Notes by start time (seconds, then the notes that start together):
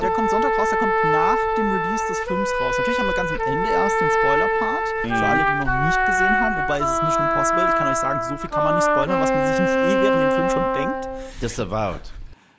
0.00 A4
2.26 B4
3.38 A4
5.08 G4
5.65 F#4
6.78 E4
8.51 D4
9.06 C4